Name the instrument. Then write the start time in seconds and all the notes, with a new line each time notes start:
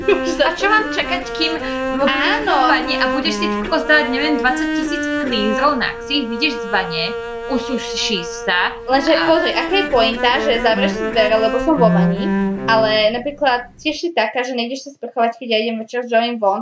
cello
0.00 C4
0.41 F4
0.61 D#4
0.81 D4
1.03 C4
1.22 A#3
1.60 C4
2.02 D4
2.45 D#4
2.83 C4
3.24 G#3
3.67 A#3
4.47 D#4
4.86 D4
5.29 C4
5.68 A#3
8.94 E4
9.34 F4
9.53 E4
9.70 D4
9.93 C4
10.15 B3
10.33 A3
10.57 B3
10.73 G3
10.93 A3
11.14 B3
11.32 C4
11.76 F3
12.15 G3
12.55 C3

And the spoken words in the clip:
A čo mám čakať, kým budeš Áno. v vane a budeš si kokos dať, neviem, 20 tisíc cleanserov na ksich, vyjdeš z vane, usušíš sa. Lenže A- pozri, aká je pointa, že zavrieš si dvere, lebo som vo vani, ale napríklad tiež si taká, že nejdeš sa sprchovať, keď ja idem večer s Joeym von,